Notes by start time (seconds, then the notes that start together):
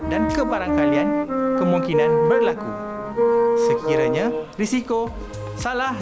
0.00 D#4
0.65 D4
1.27 C4
1.91 A#3
2.55 G#3
3.14 A#3
3.81 D#3